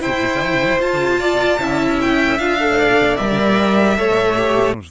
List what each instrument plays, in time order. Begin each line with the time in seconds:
0.00 cello E4, viola E4, violin C5 G5
0.79 viola F4, cello F4, violin A5
1.19 violin D5
1.60 cello C#4, viola E4, violin E5
2.01 violin G5
2.38 cello D4, viola F4, violin F5
2.60 viola A4
2.78 violin D5
3.16 cello G3, viola A#4, violin E5
3.96 cello A3, viola A4, violin C#5
4.36 viola G4